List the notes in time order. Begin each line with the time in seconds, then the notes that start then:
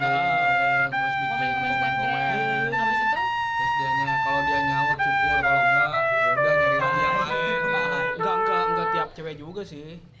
0.00 F5
0.91 G5
2.71 A5
3.15 A#5
4.06 A5
4.98 G5
5.42 F5
5.92 E5
6.36 D5
6.80 C5
7.29 B4
8.19 A4